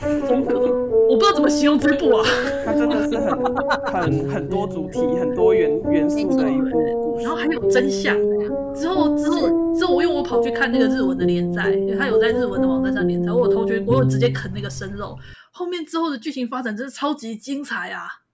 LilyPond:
\new Staff \with { instrumentName = "tuba" } { \time 4/4 \tempo 4 = 134 d'8 cis'8 b4 a4 d'4 | cis'8 a8 b8 cis'8 d'4 cis'8 b8 | cis'4 cis4 fis4 b4 | a4 d'4 c'4 ais4~ |
ais4 g4 gis4 cis'4 | d'4 e'4 f'4 ais4 | c'4 f4 g4 a8 b8 | c'4 f4 g4 c4 | }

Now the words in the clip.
风格。我不知道怎么形容这部啊，它真的是很很很多主题、很多元元素的一部故事。然后还有真相。之后之后之后，我因为我跑去看那个日文的连载，因为他有在日文的网站上连载，我有偷觉，我有直接啃那个生肉。后面之后的剧情发展真是超级精彩啊，